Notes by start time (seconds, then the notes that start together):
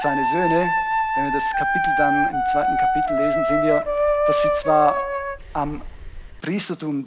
0.00 A5
1.52 G5
2.31 F#5
3.07 E5
3.84 D5
4.62 C#5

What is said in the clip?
seine Söhne, wenn wir das Kapitel dann im zweiten Kapitel lesen, sehen wir, dass sie zwar am Priestertum